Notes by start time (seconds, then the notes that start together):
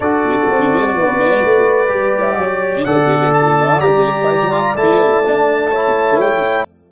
0.00 D4 F#4 A4 D5
0.50 C4
0.95 B3 B4
1.44 A3
1.88 G3 G4
2.37 F#3 C#5
2.84 D3 A4 D5 F#5
3.33 A5
3.80 G3 G4 A#5
4.51 F4
4.75 A3 E4 A5
5.24 D4
5.70 E4 C#5
6.20 G5